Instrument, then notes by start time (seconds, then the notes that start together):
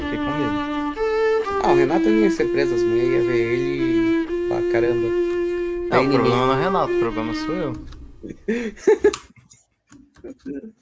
viola
0.00 D4
0.96 A4
1.44 G4
1.64 F4
1.89 E4
2.39 F4
3.78 E4
4.28 F4
5.91 G4
6.86 F4
7.09 D#4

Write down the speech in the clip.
fiquei com medo. Ah, o Renato nem ia ser preso, as mulheres ia ver ele e falar, caramba. Não, o problema não é o Renato, o problema sou eu.